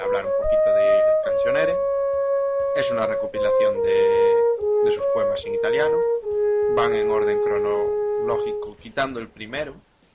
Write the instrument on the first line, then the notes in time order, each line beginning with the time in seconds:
horn
0.00 B4
0.21 C#5
0.41 D#5
1.24 C#5
3.33 C5
3.74 A#4
4.58 G#4
4.97 C#5
5.43 A#4
6.22 G#4